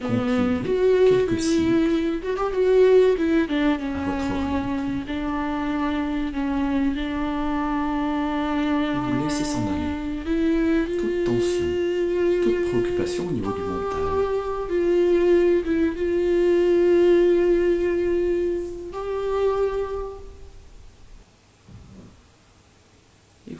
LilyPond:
\new Staff \with { instrumentName = "viola" } { \time 4/4 \tempo 4 = 95 b4 fis'4 e'4. fis'16 g'16 | fis'4 e'8 d'8 cis'2 | d'2 cis'4 d'4~ | d'1~ |
d'16 e'4 f'2~ f'8.~ | f'4~ f'16 g'2 f'8.~ | f'8. e'8 f'2~ f'8.~ | f'2 g'2 | }